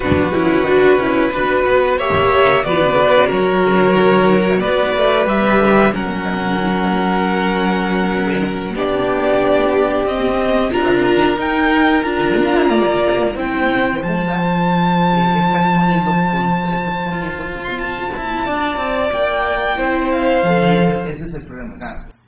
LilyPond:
<<
  \new Staff \with { instrumentName = "violin" } { \time 4/4 \tempo 4 = 91 b'2. e''4 | d''4 cis''2 d''4 | e''4 fis''2.~ | fis''4~ fis''16 d''2 dis''8.~ |
dis''16 ais''4 g''4 ais''4.~ ais''16~ | ais''16 g''4 a''2~ a''8.~ | a''2~ a''8. c'''16 a''4~ | a''4 g''4. f''4. | }
  \new Staff \with { instrumentName = "violin" } { \time 4/4 fis'2 b'4 cis''4 | b'4 ais'2 b'4~ | b'4 ais'2.~ | ais'4~ ais'16 g'2~ g'8.~ |
g'16 ais'2. d''8.~ | d''16 c''2.~ c''8.~ | c''1 | d''2 c''2 | }
  \new Staff \with { instrumentName = "viola" } { \time 4/4 d'8 e'8 fis'8 e'8 fis'4 g'4 | fis'1 | g'4 cis'2.~ | cis'4~ cis'16 d'2 c'8.~ |
c'16 f'4 dis'4 f'4.~ f'16~ | f'16 e'4 f'2~ f'8.~ | f'1~ | f'2 e'4 a'4 | }
  \new Staff \with { instrumentName = "cello" } { \time 4/4 b8 cis'8 d'8 cis'8 d'8 b8 ais4 | b4 fis2 b8 a8 | g4 fis2.~ | fis4~ fis16 b2 c'8.~ |
c'16 d'4 dis'4 d'4 ais8.~ | ais16 c'4 f2~ f8.~ | f2 f'4. e'8 | d'8 c'8 ais4 c'4 f4 | }
>>